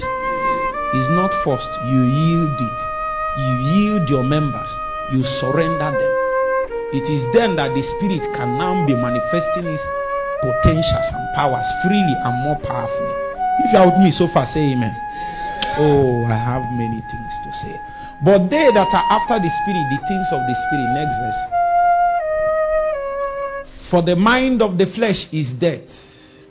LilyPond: \new Staff \with { instrumentName = "flute" } { \time 4/4 \tempo 4 = 81 c''4 d''4 dis''2~ | dis''2. cis''4 | c''4 ais'2 gis'4 | dis''4 cis''4 dis''8 e''8 fis''4~ |
fis''4 cis''4 fis''4 gis''4~ | gis''1~ | gis''4 ais''4 gis''4 fis''4~ | fis''4 f''4 dis''4 cis''4 | }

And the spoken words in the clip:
yield. It's not forced. You yield it. You yield your members. You surrender them. It is then that the Spirit can now be manifesting His potentials and powers freely and more powerfully. If you are with me so far, say amen. Oh, I have many things to say. But they that are after the Spirit, the things of the Spirit. Next verse. For the mind of the flesh is death.